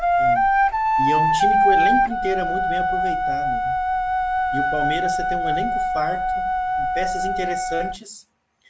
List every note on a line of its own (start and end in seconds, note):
0.00 0.34 F5
0.35 0.69 G5
0.71 1.39 A5
1.39 2.08 G5
2.08 7.95 F#5